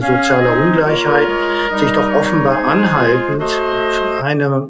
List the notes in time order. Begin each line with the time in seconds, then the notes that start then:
0.00 C#4 G#4 F5
0.38 C4 D#4 D#5
0.85 A#3 F4 A#4 C#5
1.27 G#3
1.68 G3 D#4 D#5
2.10 C#5
2.50 G#3 G#4 C5
2.95 F4
3.36 A3 F#4 C5 D#5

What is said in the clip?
sozialer Ungleichheit sich doch offenbar anhaltend eine,